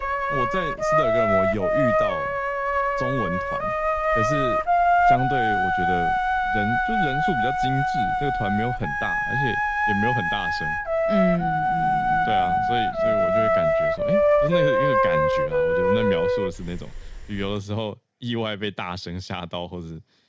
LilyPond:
\new Staff \with { instrumentName = "flute" } { \time 4/4 \tempo 4 = 116 cis''4. dis''8 e''4 dis''4 | cis''2. dis''4~ | dis''4 f''4 fis''2~ | fis''1~ |
fis''4 gis''2.~ | gis''4 e''4 fis''2~ | fis''4 e''2 d''4 | c''2 b'2 | }